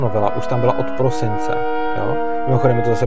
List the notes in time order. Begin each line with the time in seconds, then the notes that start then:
0.00 G#3 B3 B4 E5
0.50 C#4
1.02 D#3 D#4 A#4 F#5
2.02 A#3 F5
2.57 G#4